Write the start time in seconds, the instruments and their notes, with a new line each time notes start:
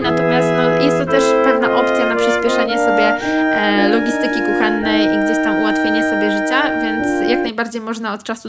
0.00 tuba E3, horn B3, trumpet G#4, clarinet E5
1.04 tuba A3, horn C4, trumpet E4, clarinet C5
1.61 trumpet F4, clarinet D#5
2.11 tuba A#3, horn A#3, clarinet D5
2.43 horn C4, clarinet D#5
2.67 horn D4, trumpet A#4, clarinet F5
3.19 tuba D#4, horn D#4, clarinet G5
3.74 tuba D4, horn F4, clarinet G#5
4.04 horn D#4
4.30 horn F4
4.80 horn D#4, tuba D#4, clarinet G5
6.98 tuba D4, horn F4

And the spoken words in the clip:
Natomiast no, jest to też pewna opcja na przyspieszenie sobie e, logistyki kuchennej i gdzieś tam ułatwienie sobie życia, więc jak najbardziej można od czasu